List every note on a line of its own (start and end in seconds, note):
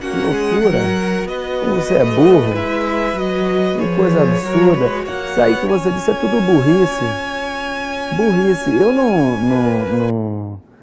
0.00 0.30 A#3
0.00 0.63 C#4
0.00 0.31 F#4
0.00 1.27 F#5
0.30 0.62 G#3
0.30 0.62 G#4
0.63 1.24 F#3
0.63 2.53 F#4
0.63 1.28 A#4
1.24 1.87 B3
1.24 4.44 B4
1.24 2.54 D#5
1.88 2.51 A3
2.53 3.13 G#3
2.53 3.15 E4
2.53 3.18 E5
3.13 3.76 F#3
3.13 3.79 F#4
3.13 3.79 D#5
3.79 4.42 F3
3.79 4.42 G#4
3.79 5.05 C#5
4.42 4.74 F#3
4.42 5.70 F#4
4.42 4.74 A#4
4.74 5.06 G#3
4.74 5.04 B4
5.04 5.36 A#3
5.04 9.46 C#5
5.04 5.69 F#5
5.36 5.68 B3
5.69 9.46 C#4
5.69 10.10 F4
5.69 10.10 G#5
9.46 10.09 A#3
9.46 10.10 B4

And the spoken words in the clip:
Que loucura. Como você é burro. Que coisa absurda. Isso aí que você disse é tudo burrice. Burrice. Eu não, não, não,